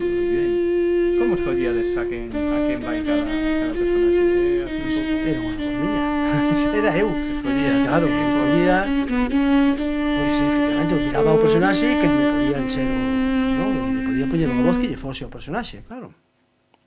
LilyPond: \new Staff \with { instrumentName = "viola" } { \time 4/4 \tempo 4 = 129 f'1~ | f'4 d'4 dis'8 d'8 dis'4 | f'2 dis'2 | d'1 |
cis'4 d'2 cis'8 b8 | cis'4 d'2. | a4 d'2 c'4~ | c'2. b4 | }